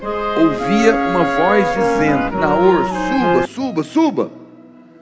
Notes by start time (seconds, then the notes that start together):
0.00 G#3 G#4 C5 D#5
0.58 C#4 C#5 F5
1.45 B3
1.74 A#3 C#4
2.04 G#3 B4
2.30 F#3 F#4 A#4
2.36 A#5
2.58 F4
2.90 D#4 C5 G#5
3.18 F3 F4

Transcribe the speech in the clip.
ouvia uma voz dizendo: Naor, suba, suba, suba.